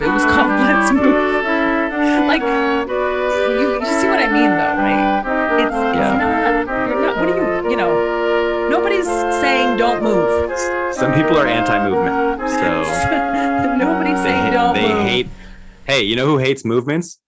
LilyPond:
<<
  \new Staff \with { instrumentName = "flute" } { \time 4/4 \tempo 4 = 126 b'4. cis''8 d''4 e''4 | fis''2 d''2 | e''4 fis''4 g''4 dis''4 | f''2 dis''8 d''8 dis''4 |
d''2. f''4~ | f''8 dis''8 d''4 c''4 dis''4 | f''4 fis''4 gis''4 f''4~ | f''4 fis''2. | }
  \new Staff \with { instrumentName = "oboe" } { \time 4/4 fis'4 g'4 a'2~ | a'8 b'8 cis''4 b'2 | a'2 b'4 g'4 | c''8 ais'8 a'4 g'8 ais'4 a'8 |
ais'2. c''4~ | c''4 ais'4 gis'4 g'4 | c''4 ais'4 gis'2~ | gis'4 ais'2. | }
  \new Staff \with { instrumentName = "clarinet" } { \time 4/4 d'4. e'8 fis'4 e'4 | d'4 cis'4 fis'4 g'4 | e'4 d'2 dis'8 d'8 | c'4. d'8 dis'8 g'8 f'4~ |
f'1~ | f'2. dis'4~ | dis'4 cis'4 dis'4 cis'4~ | cis'1 | }
  \new Staff \with { instrumentName = "bassoon" } { \time 4/4 b8 a8 g4 d'4 cis'4 | d'4 ais4 b2 | cis'4 d'4 g4 c'8 ais8 | a8 g8 a8 ais8 c'4 f4 |
ais2. a4~ | a4 ais4 f'4 c'8 ais8 | gis4 ais4 c'4 cis'4 | cis4 fis2. | }
>>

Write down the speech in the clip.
It was called Let's Move. like you you see what I mean though, right? It's it's Yeah. not you're not what are you, you know, nobody's saying don't move. Some people are anti-movement, so nobody's they, saying ha- don't they move. hate. Hey, you know who hates movements?